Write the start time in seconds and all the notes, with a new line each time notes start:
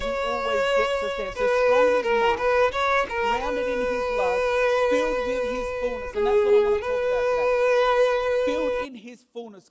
0.00 C#5
1.35 B4
2.02 A#4
2.37 B4
2.72 C#5
3.09 A#4
3.40 B4
6.14 G#4
6.81 B4